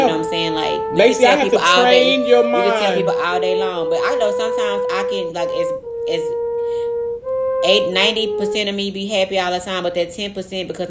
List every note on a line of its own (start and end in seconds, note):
0.00 1.39 A4
1.40 1.63 B4
1.63 1.86 C#5
1.86 2.79 D5
2.81 3.27 B4
3.28 3.73 A4
3.73 5.35 B4
5.35 5.82 C5
5.82 7.22 A#4
7.22 7.92 C5
7.92 8.14 A#4
8.14 8.61 G#4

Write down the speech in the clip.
You know what I'm saying? Like, Lacey, I have to train day, your mind. You can tell people all day long, but I know sometimes I can like as as eight ninety percent of me be happy all the time, but that ten percent because